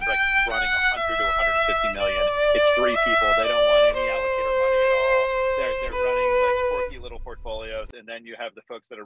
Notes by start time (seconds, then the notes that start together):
0.00 G5
0.50 F#5
0.96 E5
1.99 D5
2.94 E5
3.43 D5
3.93 C5
5.92 B4